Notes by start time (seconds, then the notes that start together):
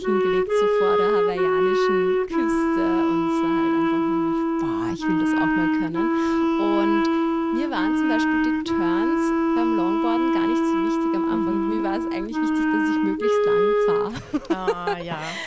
0.00 F#4
0.45 G#4
1.34 F#4
2.30 E4
4.98 D#4
5.91 E4
7.71 D#4
8.64 E4
12.30 D#4
13.18 G#4